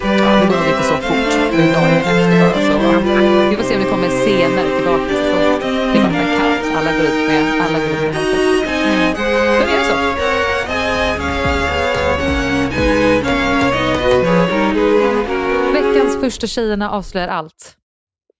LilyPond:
<<
  \new Staff \with { instrumentName = "violin" } { \time 4/4 \tempo 4 = 118 d''4 e''4 f''4 g''4 | f''8 e''8 d''8 c''8 d''4 c''4~ | c''2 d''4 dis''4 | f''4 g''2. |
ais''4 gis''4 fis''4 f''4 | fis''4 gis''4 f''2 | fis''4 gis''4 f''4 dis''4 | cis''4 b'4 ais'4 gis'4 | }
  \new Staff \with { instrumentName = "violin" } { \time 4/4 b'4 c''8 b'8 c''2~ | c''2 b'4 g'4~ | g'1 | ais'1 |
dis''2 c''4 cis''4~ | cis''4 dis''4 cis''2~ | cis''4 b'4 cis''4. b'8~ | b'8 ais'8 gis'4 fis'2 | }
  \new Staff \with { instrumentName = "viola" } { \time 4/4 g'2 c'8 d'8 e'8 c'8 | a'4 d'8 e'8 f'4 dis'4~ | dis'2 d'4 c'4 | d'4 dis'2. |
fis'4 dis'4 gis'2 | ais'4 gis'2. | cis'4 dis'4 cis'4 dis'8 fis'8 | gis'8 dis'4 cis'16 b16 cis'2 | }
  \new Staff \with { instrumentName = "cello" } { \time 4/4 g4 c'4 a4 e4 | f4 g2 c4~ | c4 c'4 b4 c'4 | ais4 dis'2 dis4 |
dis'4 c'4 gis4 cis'4 | c'8 ais8 c'4 cis'4 b4 | ais4 gis4 ais4 b4 | f8 g8 gis4 ais8 b8 cis'4 | }
>>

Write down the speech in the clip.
Ja, det går nog inte så fort. Det var ju dagen efter bara. Så am. vi får se om det kommer senare tillbaka i säsongen. Det är bara Mm. så här kaos. Alla går runt med, alla går runt med herpes. Liksom. Mm. Då är det så. Veckans första tjejerna avslöjar allt.